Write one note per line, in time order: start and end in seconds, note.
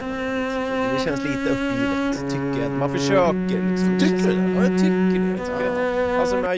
0.00 1.07 C4
1.09 2.16 C#4
2.16 3.23 C#3
3.23 5.37 F#3
5.37 6.44 B3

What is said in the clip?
att man har lite det, det känns lite uppgivet, tycker jag. Man försöker liksom. Tycker känns, du det? Ja, jag tycker det. Jag tycker Ja. att, alltså med